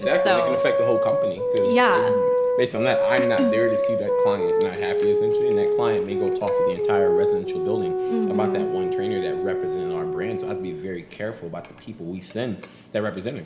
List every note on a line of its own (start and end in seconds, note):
0.00 1.35 C#5
1.36 2.71 B4
2.73 4.05 C#5
4.05 4.37 B4
4.37 4.70 A4
4.74 6.08 G#4
6.08 6.41 F#4
6.42 6.75 B4
6.75 7.42 G#4
7.42 10.96 F#4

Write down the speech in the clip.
Exactly, so it can affect the whole company. Yeah. Based on that, I'm not there to see that client not happy, essentially, and that client may go talk to the entire residential building Mm-hmm. about that one trainer that represented our brand. So I have to be very careful about the people we send that represent it,